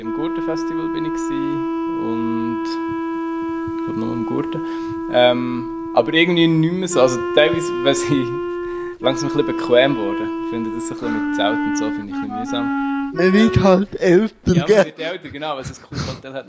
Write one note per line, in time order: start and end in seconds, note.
0.00 6.89 E4
6.89 8.96 F4
9.00 11.00 E4
11.00 12.04 D4
12.08 12.25 C#4
12.26 12.43 B3
12.43 13.12 C#4
13.12 13.81 F#4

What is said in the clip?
Am Gurtenfestival bin ich und ich glaube noch am Gurten. Ähm, aber irgendwie nicht mehr so. Also teilweise, wenn ich langsam ein bisschen bequem geworden. Ich finde das ein bisschen mit Zelt und so, finde ich ein bisschen mühsam. Man wird halt älter, Ja, man wird älter, genau, weil es ein cooles Hotel hat